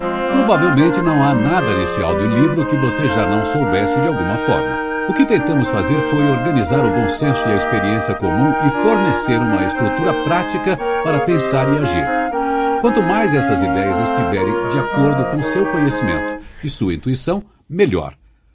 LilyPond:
<<
  \new Staff \with { instrumentName = "flute" } { \time 4/4 \tempo 4 = 117 f'4 c''2 d''4~ | d''4 c''4 f''2 | g''1 | f''2 dis''2 |
g''4 gis''4 g''2 | gis''4 g''8 f''8 dis''4 f''4 | g''4 gis''4 f''2 | cis''4 dis''4 cis''4 c''4 | }
  \new Staff \with { instrumentName = "oboe" } { \time 4/4 c'4 f'8 g'16 f'16 gis'8 c''4. | b'4 c''2 ais'4~ | ais'2. c''4~ | c''4 ais'8 gis'8 g'2 |
ais'2. c''4~ | c''4 cis''4 c''8 ais'8 gis'4 | ais'4 gis'4. ais'8 c''4 | ais'2 gis'8 g'8 gis'4 | }
  \new Staff \with { instrumentName = "clarinet" } { \time 4/4 gis8 ais8 c'8 d'8 dis'4 gis'4 | g'8 f'8 dis'2 d'4 | dis'1~ | dis'4 d'4 ais2 |
dis'4 f'4 dis'2~ | dis'4 ais'8 gis'8 g'4 f'8 dis'8 | cis'4 dis'4 cis'4 c'4 | f'4 ais4 dis'2 | }
  \new Staff \with { instrumentName = "bassoon" } { \time 4/4 f8 g8 gis8 ais8 gis8 g8 f4 | g4 gis4 a4 ais4 | dis2 dis'8 d'8 c'8 ais8 | gis4 ais4 dis2 |
dis'4 d'4 dis'8 d'8 c'8 ais8 | gis4 ais4 c'4 cis'8 c'8 | ais4 c'4 cis'4 a4 | ais8 gis8 g8 f8 dis4 gis4 | }
>>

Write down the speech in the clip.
Provavelmente não há nada neste audiolivro que você já não soubesse de alguma forma. O que tentamos fazer foi organizar o bom senso e a experiência comum e fornecer uma estrutura prática para pensar e agir. Quanto mais essas ideias estiverem de acordo com seu conhecimento e sua intuição, melhor.